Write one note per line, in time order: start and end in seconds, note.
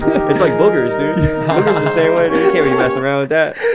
0.00 0.39 D#3
0.00 2.26 D#4
0.00 0.37 G4
0.00 1.49 A#4
0.37 0.77 F3
0.37 0.75 G#4
0.75 1.13 G3
0.75 1.89 A#4
1.13 1.51 D#3
1.49 2.28 G#3
1.49 2.25 C5
1.93 2.26 G#4
2.26 3.02 A#3
2.26 3.02 C#4
2.26 3.02 G4
2.26 3.02 C#5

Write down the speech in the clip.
It's like boogers, dude. Boogers the same way, dude. You can't be messing around with that.